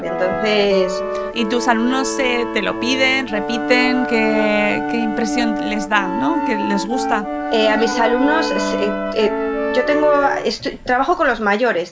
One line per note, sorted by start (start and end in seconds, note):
0.00 0.68 E3
0.00 0.67 B3
0.00 0.67 G#4
0.00 0.65 E5
0.67 0.98 F#3
0.67 1.33 F#4
0.67 7.85 A4
0.67 1.32 D5
0.98 1.30 G#3
1.33 2.63 A3
1.33 3.27 E4
1.33 3.25 C#5
2.63 3.29 A2
3.25 5.25 D3
3.25 5.88 D4
3.25 5.86 F#5
5.26 5.89 D4
5.88 6.87 C#4
5.88 6.22 E4
5.88 6.86 A5
6.24 6.56 D4
6.56 6.89 E4
6.88 7.21 A3
6.88 7.21 C#4
6.88 7.18 G5
7.18 7.53 D4
7.18 9.17 D4
7.18 8.49 F#5
7.56 7.87 C#4
7.85 8.19 B3
7.85 9.16 B4
8.19 8.51 A3
8.51 9.16 G3
8.51 9.50 E5
9.17 9.83 A3
9.17 9.81 C#4
9.17 10.47 A4
9.52 10.50 D5
9.81 10.48 D3
9.81 10.46 F#4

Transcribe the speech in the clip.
entonces... ¿Y tus alumnos te lo piden, repiten? ¿Qué, impresión les da, no? ¿Que les gusta? Eh, a mis alumnos, eh, eh, yo tengo, trabajo con los mayores,